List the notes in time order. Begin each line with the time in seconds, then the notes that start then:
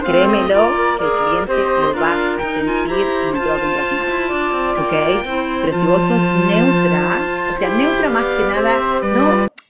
0.00 A3 C4 C5 F5
0.28 D#5
0.51 A#3 F4 A#4 D5
0.98 G#4 A#4 D5
1.47 C4 G4 C5 D#5
1.91 D4 F4 A#4 F5
2.38 D#4 G5
2.65 F4 G#5
2.86 E4 G4 C5 A#5
3.34 F4 A5
4.09 E4
4.28 D4 D5
4.51 C4
4.76 A#3 G5
5.24 C4 E4 C5
5.69 F3 F4 A5
7.11 F4
7.59 E4 G4 G5
8.06 B3 D5 F5
8.55 C4 C5 E5
9.00 G3 B4 D5
9.26 F4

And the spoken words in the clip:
créemelo, que el cliente lo va a sentir y no te va a comprar nada. ¿Ok? Pero si vos sos neutra, o sea, neutra más que nada, no